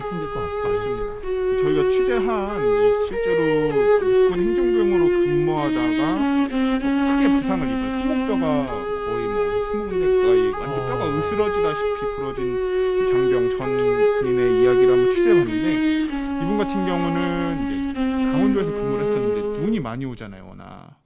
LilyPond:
\new Staff \with { instrumentName = "viola" } { \time 4/4 \tempo 4 = 97 gis'2 fis'2 | gis'4 ais'4 gis'8 fis'8 f'4~ | f'4 dis'4 cis'8 c'8 cis'4 | c'2 gis'2 |
fis'4 gis'2. | fis'2 gis'4 fis'4~ | fis'8 f'8 dis'4 cis'2~ | cis'4 c'4 gis2 | }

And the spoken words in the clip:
생길 것 같고. 맞습니다. 저희가 취재한 이 실제로 뭐 육군 행정병으로 근무하다가 어, 크게 부상을 입은 손목뼈가 거의 뭐 스무 군데 가까이 완전 어. 뼈가 으스러지다시피 부러진 이 장병 전 군인의 이야기를 한번 취재해 봤는데 이분 같은 경우는 이제 강원도에서 근무를 했었는데 눈이 많이 오잖아요, 워낙.